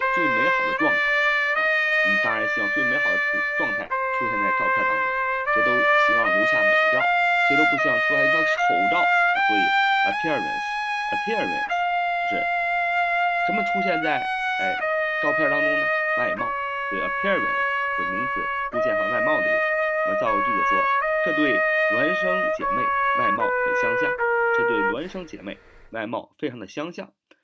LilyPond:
\new Staff \with { instrumentName = "trumpet" } { \time 4/4 \tempo 4 = 77 c''4 d''4 dis''4 d''4~ | d''4 c''2 d''4 | dis''4 f''4 dis''4 f''4 | g''4 gis''2 f''4~ |
f''2 fis''4 dis''4~ | dis''4 cis''2. | dis''2 cis''4 dis''4~ | dis''4 cis''4 b'4 ais'4 | }